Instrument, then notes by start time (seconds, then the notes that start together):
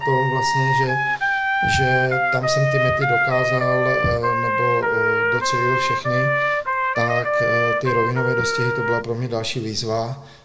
trumpet
0.00 A#5
0.87 G#5
1.19 G5
2.10 F5
2.42 D#5
3.01 F5
3.31 D#5
3.59 D5
4.22 C5
4.82 A#4
5.41 C5
6.04 D5
6.65 C5
6.94 D5
7.08 D#5
7.24 D5
7.84 C5
8.15 A#4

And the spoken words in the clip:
tom vlastně, že že tam jsem ty mety dokázal eh, nebo eh, docelil všechny tak eh, ty rovinové dostihy to byla pro mě další výzva,